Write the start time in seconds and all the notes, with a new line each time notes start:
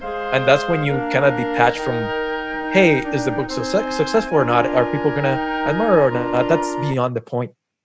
0.00 G#3 G#4 C5 F5
0.87 A#3 D4 A#4
1.73 D#3 D#4 G5
2.58 D#4
3.03 D4
3.47 C4 C5 G#5
4.31 D4 F4 A#4
5.18 D#4 G5
5.64 G#5
6.07 D4 F4 A#5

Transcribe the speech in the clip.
and that's when you kind of detach from, hey, is the book so su- successful or not? Are people gonna admire or not? That's beyond the point.